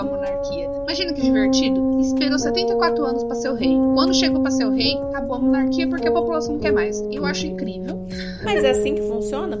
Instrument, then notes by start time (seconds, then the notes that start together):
tuba
0.00 C#4
1.19 C4
2.40 A#3
3.61 C4
4.82 C#4
5.40 C4
5.99 A#3
6.61 G#3
7.20 F#3
8.43 G#3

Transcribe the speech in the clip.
a monarquia. Imagina que divertido. Esperou 74 anos para ser o rei. Quando chegou para ser o rei, acabou a monarquia porque a população não quer mais. Eu acho incrível. Mas é assim que funciona? A